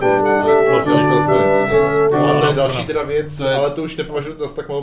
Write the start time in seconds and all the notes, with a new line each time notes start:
0.00 G3 D4 B4 G5
0.19 A4 F#5
0.41 A3 G4 E5
0.65 C#4
0.83 D3 D4 F#4 D5
1.26 G3 B4 E5
1.68 A3 C#4 A4
2.11 D3 F#4 D5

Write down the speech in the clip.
minutama, je to 12 Jo, minutes. 12 minutes. 12 No. jo. A to je další teda věc, To je- ale to už nepovažuji zase tak malo,